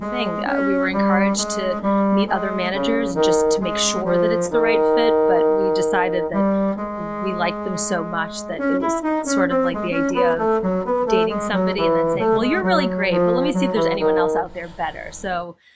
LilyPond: \new Staff \with { instrumentName = "bassoon" } { \time 4/4 \tempo 4 = 133 gis4 cis'4 g4 gis4 | g4 gis4 cis4 dis4 | gis4 f4 dis2~ | dis2 g4 gis4~ |
gis2. cis'8 e'8 | dis'8 cis'8 c'8 gis8 cis'8 b8 a8 fis8 | b8 a8 gis8 fis8 e4 a8 gis8 | fis4 f4 fis8 e8 dis4 | }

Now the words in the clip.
thing. Uh, we were encouraged to meet other managers and just to make sure that it's the right fit. But we decided that we liked them so much that it was sort of like the idea of dating somebody and then saying, "Well, you're really great, but let me see if there's anyone else out there better." So